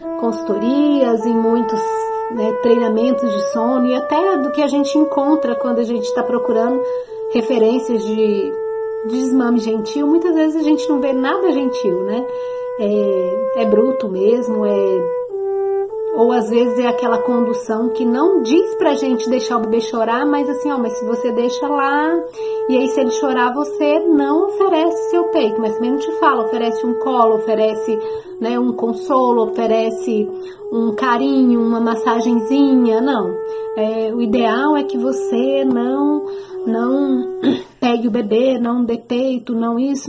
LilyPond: \new Staff \with { instrumentName = "horn" } { \time 4/4 \tempo 4 = 51 e'4 a'4 b'8 cis''8 d''4 | cis''4 b'4 a'2~ | a'4 b'2 c''4 | b'4 g'8 a'8 b'4 a'4~ |
a'4 b'2 a'4 | gis'4 a'2. | fis'2 gis'4 a'4~ | a'4 g'2 fis'4 | }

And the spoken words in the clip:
consultorias, em muitos né, treinamentos de sono e até do que a gente encontra quando a gente está procurando referências de, de desmame gentil, muitas vezes a gente não vê nada gentil, né? É, é bruto mesmo, é ou às vezes é aquela condução que não diz pra gente deixar o bebê chorar, mas assim, ó, mas se você deixa lá, e aí se ele chorar, você não oferece seu peito, mas também não te fala, oferece um colo, oferece né, um consolo, oferece um carinho, uma massagenzinha, não. É, o ideal é que você não não pegue o bebê, não dê peito, não isso.